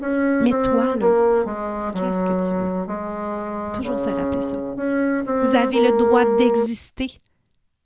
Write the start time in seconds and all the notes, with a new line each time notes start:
0.00 C#4
0.49 C4
1.00 A#3
1.45 G#3
1.93 F#3
2.87 G#3
3.83 C#3
4.76 C#4
5.26 C4
5.72 A#3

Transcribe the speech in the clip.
Mais toi, là, qu'est-ce que tu veux? Toujours se rappeler ça. Vous avez le droit d'exister.